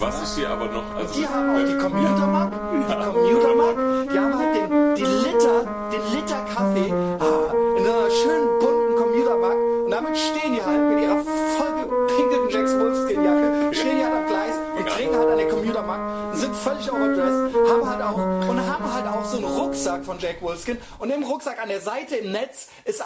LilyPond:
\new Staff \with { instrumentName = "bassoon" } { \time 4/4 \tempo 4 = 96 gis2 cis'4 g4 | gis4 ais4 c'8 cis'8 dis'8 d'8 | c'8 ais8 gis4. g8 f8 dis8 | ais1 |
dis'4 d'4 dis'4 b4 | c'4 d'4 dis'2 | dis4 gis2 cis'8 c'8 | ais8 gis8 fis4 gis4 cis4 | }